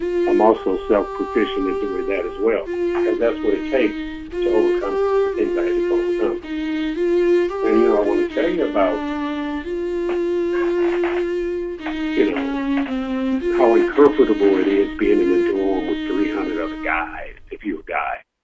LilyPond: \new Staff \with { instrumentName = "viola" } { \time 4/4 \tempo 4 = 112 f'4 g'2.~ | g'4 f'4 dis'2 | f'4 g'4 f'2 | dis'4 f'4 g'4 f'8 dis'8 |
d'2 f'2~ | f'2 dis'4 cis'4 | c'4 f'4 dis'2 | f'4 dis'2. | }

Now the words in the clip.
I'm also self-proficient in doing that as well, because that's what it takes to overcome the things I had to overcome. And you know, I want to tell you about you know, how uncomfortable it is being in a dorm with 300 other guys, if you're a guy.